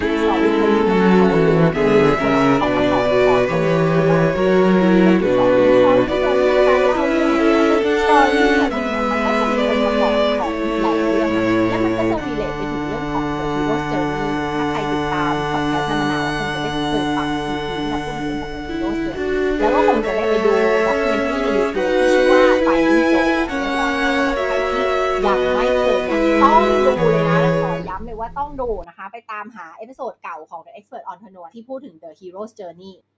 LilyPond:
<<
  \new Staff \with { instrumentName = "violin" } { \time 4/4 \tempo 4 = 69 a'2 e''4 d''4 | cis''2 b'4 d''4 | e''4 fis''4 e''4 d''4 | cis''2 fis''2~ |
fis''1~ | fis''2. e''4~ | e''4 fis''4 gis''4 fis''4 | e''4 dis''4 e''4 cis''4 | }
  \new Staff \with { instrumentName = "violin" } { \time 4/4 e'4 fis'4 gis'8 ais'8 b'4~ | b'4 ais'4 fis'4 b'4~ | b'8 a'4. b'2 | a'1~ |
a'1~ | a'2~ a'8 b'8 cis''4~ | cis''4 b'2 cis''4~ | cis''4 b'2. | }
  \new Staff \with { instrumentName = "viola" } { \time 4/4 cis'2 b8 cis'8 d'8 fis'8 | g'4 fis'8 e'8 d'4 fis'4 | e'4 d'8 cis'8 b2 | e'2 d'2~ |
d'1~ | d'4. e'8 fis'8 gis'8 a'4~ | a'8 gis'8 fis'4 e'4 cis'4 | fis'2 e'8 fis'8 gis'4 | }
  \new Staff \with { instrumentName = "cello" } { \time 4/4 a8 gis8 fis8 e8 d8 cis8 b,4 | e4 fis4 b,4 b4 | cis'4 d'4 gis2 | a4 a,4 d2~ |
d1~ | d2 d'4 a4 | cis'4 dis'4 e'4 ais4~ | ais4 b4 gis4 e4 | }
>>